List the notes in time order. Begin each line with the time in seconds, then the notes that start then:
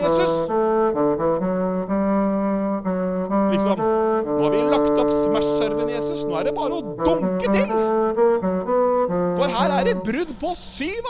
0.00 E3
0.47 A3
0.93 D3
1.17 E3
1.39 F#3
1.87 G3
2.83 F#3
3.28 G3
3.76 A3
4.23 D3
6.97 E3
7.20 F#3
7.44 G3
7.67 A3
8.15 A#3
8.41 F#3
8.64 B3
9.07 F3
9.57 F#3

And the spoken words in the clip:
Jesus? Liksom Nå har vi lagt opp Smash-serven, Jesus. Nå er det bare å dunke til. For her er det brudd på syv